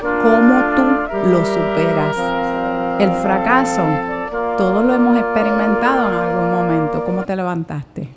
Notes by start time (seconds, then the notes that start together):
0.00 A#3 D4 F4 D5
0.50 A3
1.06 G4 A#4 E5
1.12 G3
2.14 F3 C4 F5
3.24 A4
4.06 D5
4.30 A#3 F4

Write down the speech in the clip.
cómo tú lo superas. El fracaso todos lo hemos experimentado en algún momento. ¿Cómo te levantaste?